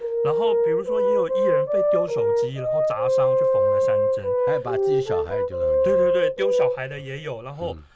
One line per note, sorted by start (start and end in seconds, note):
0.00 0.85 A#4
0.85 1.27 B4
1.27 1.67 C5
1.67 2.08 D5
2.08 2.50 A#4
2.55 2.96 D#5
2.96 4.22 C5
4.22 4.64 B4
4.65 5.05 G4
5.05 5.26 A4
5.29 5.50 B4
5.50 6.36 C5
6.37 6.79 B4